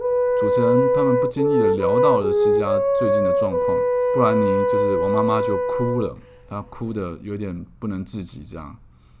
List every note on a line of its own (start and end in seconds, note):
0.00 1.32 B4
1.36 1.78 A4
1.78 2.21 B4
2.21 2.64 G#4
2.64 3.51 C#5
3.51 6.15 B4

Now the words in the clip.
主持人他们不经意的聊到了施家最近的状况，布兰妮就是王妈妈就哭了，她哭的有点不能自己这样。